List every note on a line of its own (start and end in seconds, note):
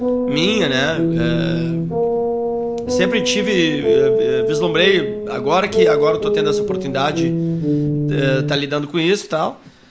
0.00 0.94 B3
0.94 1.90 E3
1.90 2.85 A#3
2.86 3.81 B3
3.82 4.75 A3
4.75 5.71 G#3
5.71 6.19 A3
6.20 6.66 G#3
6.66 7.13 F#3
7.13 7.60 E3
7.60 8.55 D3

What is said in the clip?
minha, né? Uh, sempre tive, eh, vislumbrei, agora que agora estou tendo essa oportunidade, tá lidando com isso e tal,